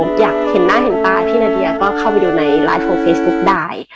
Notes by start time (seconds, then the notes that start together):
0.00 B3 D4 G#4 E5
0.45 D5
0.89 A3 C#4 A4 E5
1.78 D4 F#5
2.68 C#4 E4